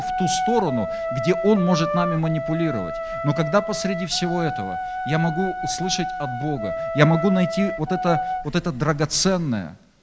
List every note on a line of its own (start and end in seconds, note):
0.00 0.62 F#5
0.64 1.55 E5
1.55 2.18 D5
2.21 4.09 E5
4.10 6.55 F#5
6.55 7.80 E5
7.84 8.46 F#5